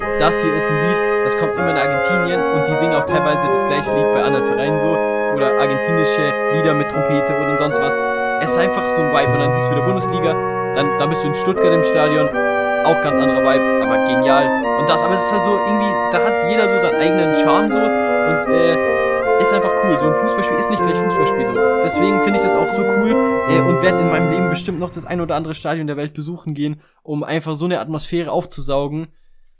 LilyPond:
<<
  \new Staff \with { instrumentName = "trumpet" } { \time 4/4 \tempo 4 = 78 dis''2 f''4 fis''4 | gis''2. dis''4~ | dis''4 e''4 fis''4 dis''4~ | dis''4 cis''2 dis''4 |
g''4 dis''4 g''8 a''8 ais''4~ | ais''4 f''4 g''4 f''4 | dis''4 f''8 dis''8 d''4 c''4 | f''2 e''4 f''4 | }
  \new Staff \with { instrumentName = "horn" } { \time 4/4 c''2 cis''8 c''8 cis''4~ | cis''4 c''8 ais'8 c''2~ | c''4 cis''2 b'4~ | b'4 ais'2 c''4 |
d''4 c''2 d''4~ | d''2 dis''4 d''4 | c''2~ c''8 ais'8 a'8 ais'8 | c''8 a'8 g'8 ais'4 a'16 g'16 a'4 | }
  \new Staff \with { instrumentName = "trombone" } { \time 4/4 gis'2. cis'8 dis'8 | f'4 dis'8 cis'8 dis'4 gis'4~ | gis'2 fis'2~ | fis'2. c'4 |
g'2 dis'4 f'4~ | f'4 ais'2 gis'4 | g'4 f'2. | c'8 f'8 d'8 g8 c'2 | }
  \new Staff \with { instrumentName = "tuba" } { \time 4/4 gis2 cis'4 ais4 | f8 g8 gis2.~ | gis4 cis'4 ais4 b4 | b,4 fis2 a4 |
b4 c'2 ais4~ | ais2 dis'8 d'8 c'8 b8 | c'8 ais8 a4 ais4 f8 g8 | a8 d'8 ais4 c'8 c8 f4 | }
>>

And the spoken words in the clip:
Das hier ist ein Lied, das kommt immer in Argentinien und die singen auch teilweise das gleiche Lied bei anderen Vereinen so oder argentinische Lieder mit Trompete oder sonst was. Es ist einfach so ein Vibe und dann siehst du wieder Bundesliga, dann, dann bist du in Stuttgart im Stadion, auch ganz anderer Vibe, aber genial. Und das, aber es ist halt so irgendwie, da hat jeder so seinen eigenen Charme so und äh, ist einfach cool. So ein Fußballspiel ist nicht gleich Fußballspiel so. Deswegen finde ich das auch so cool äh, und werde in meinem Leben bestimmt noch das ein oder andere Stadion der Welt besuchen gehen, um einfach so eine Atmosphäre aufzusaugen.